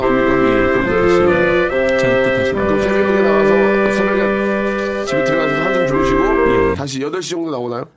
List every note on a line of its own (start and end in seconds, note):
0.00 0.83 C4
0.00 0.85 E4
0.00 0.85 G4
0.00 1.27 C5
0.83 1.68 F3
0.83 1.70 F4
0.83 1.28 A4
1.27 1.70 B4
1.27 1.69 D5
1.69 2.52 C3
1.69 5.92 G4
1.69 2.55 C5
1.69 2.53 E5
2.52 5.06 G3
2.52 5.07 B4
2.52 5.06 D5
5.06 6.35 C4
5.06 5.89 C5
5.06 5.90 E5
5.89 6.75 E4
5.89 6.73 G4
5.89 6.75 C5
6.35 6.75 A#3